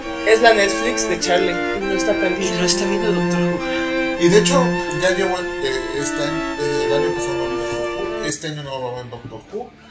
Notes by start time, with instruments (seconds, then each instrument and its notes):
0.00 cello A#3, viola E4, violin C#5 G5
0.62 cello A3
1.19 cello D4, viola F4, violin A4 F5
1.51 violin F4, viola A#4
1.79 cello C4, viola E4, violin C5 G5
2.14 cello A#3
2.37 cello A3, viola F4, violin A5
2.71 cello G3
3.01 cello F3
3.56 cello C4, viola E4, violin G5
4.16 cello F3, viola F4, violin A5
4.76 cello F4
5.08 violin G5
5.36 violin A5
5.67 cello E4
5.97 cello D4, viola E4, violin E5
6.28 cello C#4
6.57 cello D4, viola F4, violin A4
6.88 cello C4
7.12 cello A#3, violin D5
8.07 cello A3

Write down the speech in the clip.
es la Netflix de Charlie y no está Y prendida. no está viendo Doctor Who. Y de hecho, ya llevo eh, este año, eh, el año pasado no vi Doctor Who, este año no va a haber Doctor Who,